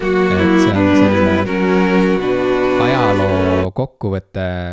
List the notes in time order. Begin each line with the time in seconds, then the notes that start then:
0.00 F#3 A#3 F#4
0.38 E4
0.72 G3 B3 D4 B4
1.12 E4
1.45 F#3 C#4 F#4 A#4
2.16 B2 D4 B4
2.91 B3
3.29 A3 C#4